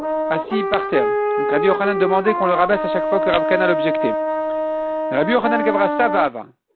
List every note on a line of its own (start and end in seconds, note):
0.00 0.45 D#4
0.51 0.92 G4
0.92 1.81 G#4
1.81 2.25 G4
2.25 2.69 F4
2.70 5.39 D#4
5.42 6.28 D4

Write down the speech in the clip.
assis par terre. Donc Rabbi Yochanan demandait qu'on le rabaisse à chaque fois que Rav Kana l'objectait. Rabbi Yochanan gavra savava.